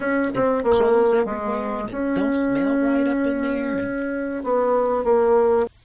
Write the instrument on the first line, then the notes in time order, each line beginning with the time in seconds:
bassoon
0.00 C#4
0.35 C4
0.63 A#3
1.25 G#3
1.91 C#4
4.43 B3
5.04 A#3